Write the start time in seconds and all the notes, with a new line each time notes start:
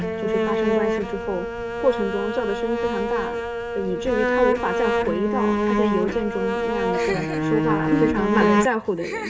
0.00 A3
1.01 A#3
4.07 B3
4.56 A#3
5.05 G#3
6.11 A#3
7.13 D#3
8.15 G#3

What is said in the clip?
就是发生关系之后，过程中叫的声音非常大，以至于他无法再回到他在邮件中那样一个 说话非常满不在乎的人。